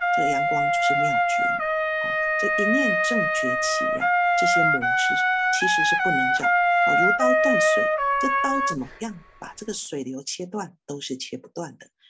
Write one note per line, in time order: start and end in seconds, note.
0.00 1.59 F5
1.59 3.99 D#5
4.00 4.80 F5
4.81 5.60 F#5
5.60 5.99 G#5
5.99 6.39 F#5
6.41 7.19 F5
7.19 7.97 D#5
7.97 8.77 C#5